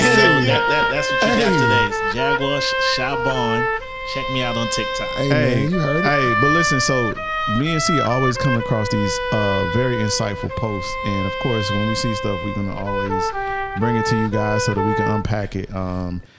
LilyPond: \new Staff \with { instrumentName = "oboe" } { \time 4/4 \tempo 4 = 126 a'4 ais'4 c''4 ais'4 | a'8 ais'8 c''4. ais'8 a'4 | c''1 | d''2. dis''4 |
e''4 d''8 c''8 b'2~ | b'2 c''2~ | c''2. b'8 a'8 | g'4 a'4 b'4 a'4 | }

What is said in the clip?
You know, Hey. that, that, that's what you Hey. got today. It's Jaguar Sh- Shabon. Check me out on TikTok. Hey, man, you heard it. Hey, but listen, so me and C are always coming across these uh, very insightful posts, and of course, when we see stuff, we're gonna always bring it to you guys so that we can unpack it. Um,